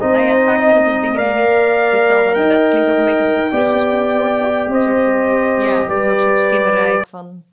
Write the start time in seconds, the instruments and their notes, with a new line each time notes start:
0.00 tuba C4, trombone D#4, horn C5, trumpet D#5
0.57 horn D#5
1.15 tuba A#3, trombone A#4, horn D5, trumpet F5
2.34 tuba D#4, horn D#5, trumpet G5
3.51 tuba B3, trombone G4, horn D5
4.67 tuba C4, horn C5, trumpet D#5
5.87 tuba G3, horn B4, trumpet D5